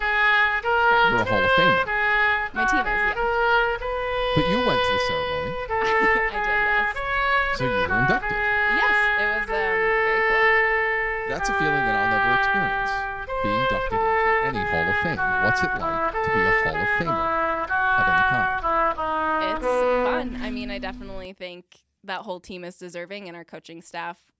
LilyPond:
\new Staff \with { instrumentName = "oboe" } { \time 4/4 \tempo 4 = 95 gis'4 ais'4 c''4 gis'4 | fis'8 gis'8 ais'4 b'2~ | b'4 a'4 gis'4 cis''4 | b'8 fis'8 gis'2 a'4~ |
a'2 g'2~ | g'4 c''4 a'4 gis'4 | fis'4 e'8 a'4 gis'8 e'4 | fis'4. e'8 dis'4 b4 | }